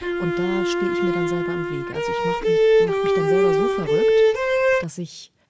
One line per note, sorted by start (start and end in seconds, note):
0.01 1.93 F4
1.93 2.41 A#4
2.43 2.87 A4
2.87 3.84 G4
3.86 4.34 A4
4.34 4.83 C5